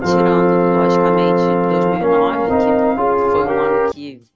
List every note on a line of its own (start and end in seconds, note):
0.00 1.98 F3
0.00 1.99 C4
0.00 1.99 A4
0.00 3.92 F5
1.98 2.47 A#3
1.98 2.49 C#4
1.98 2.97 A#4
2.49 2.95 C4
2.49 2.97 D#4
2.95 3.92 C#4
2.95 3.46 F4
2.95 3.46 G#4
3.46 3.92 G4
3.46 3.92 A#4